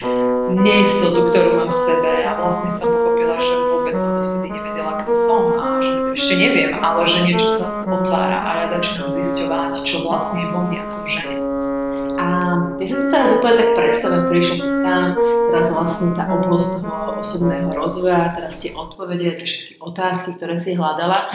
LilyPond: \new Staff \with { instrumentName = "bassoon" } { \time 4/4 \tempo 4 = 107 b,4 b4 ais4 b4 | gis4 ais4 b4 fis4 | gis4 ais4 c'4 cis'4 | gis4 a8 gis8 fis4 gis4 |
cis2 gis2 | cis2. cis'8 b8 | ais4 c'4 cis'4 ais4 | gis4 fis4 gis4 cis4 | }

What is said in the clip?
neistotu, ktorú mám v sebe a vlastne som pochopila, že vôbec som dovtedy nevedela, kto som a že ešte neviem, ale že niečo sa otvára a ja začínam zisťovať, čo vlastne je vo mne ako v žene. A ja sa to teraz úplne tak predstavím, prišla si tam, teraz vlastne tá oblasť toho osobného rozvoja, teraz tie odpovede, tie všetky otázky, ktoré si hľadala.